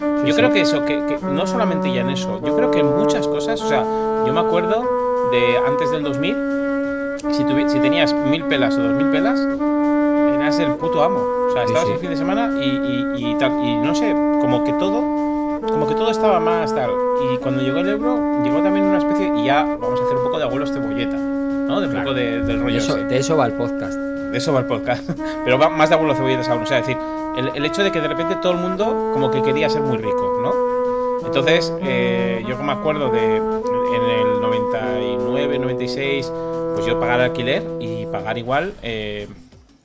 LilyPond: \new Staff \with { instrumentName = "bassoon" } { \time 4/4 \tempo 4 = 50 d'4 fis4 d4 a4 | b4 cis'4 d'4 cis'4 | d'4 b4 cis'4 d'4~ | d'4 a4 b8 cis'8 d'4~ |
d'8 b8 cis'2.~ | cis'4 dis'2 e'4 | a4 b4 e8 fis8 gis8 a8 | b4 b,4 e2 | }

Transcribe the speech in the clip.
Sí, yo sí. creo que eso, que, que no solamente ya en eso, yo creo que en muchas cosas, o sea, yo me acuerdo de antes del 2000, si, si tenías mil pelas o dos mil pelas, eras el puto amo. O sea, Sí, estabas sí. el fin de semana y, y- y tal. Y no sé, como que todo. Como que todo estaba más tal. Y cuando llegó el euro, llegó también una especie. Y ya vamos a hacer un poco de abuelos cebolleta. ¿No? De un Claro. poco de- del De rollo eso, ese. de eso va el podcast. de eso va el podcast. Pero va más de abuelo cebolletas aún. O sea, es decir, el, el hecho de que de repente todo el mundo como que quería ser muy rico, ¿no? Entonces, eh, yo como me acuerdo de en el 99, 96, pues yo pagar alquiler y pagar igual eh,